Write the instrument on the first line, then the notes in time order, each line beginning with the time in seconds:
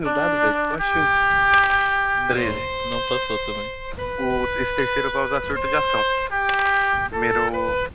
oboe
0.03 D4
0.78 G4
2.35 C5
3.97 B4
5.54 C5
6.29 G4
7.12 A4
7.53 B4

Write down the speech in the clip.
no dado, velho. Qual a chance? Não, 13. Não passou também. O, esse terceiro vai usar surto de ação. Primeiro